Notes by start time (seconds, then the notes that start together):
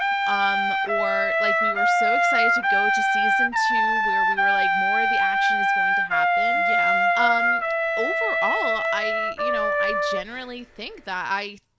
0.00 G5
0.88 E5
1.75 F5
2.62 G5
3.51 A5
4.36 G5
6.09 F5
7.61 E5
9.38 D5